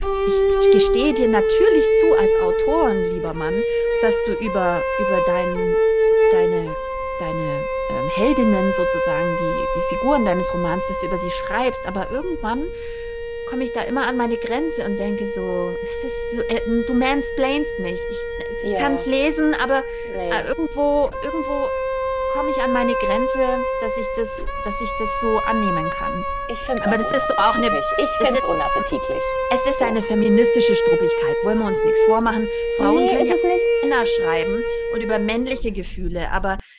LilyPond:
\new Staff \with { instrumentName = "viola" } { \time 4/4 \tempo 4 = 54 g'4 a'2 ais'4 | c''4 a'4 c''2~ | c''2. ais'4~ | ais'1~ |
ais'2. c''4~ | c''2 cis''2 | dis''4. cis''8 c''4 ais'4~ | ais'8 a'8 ais'2. | }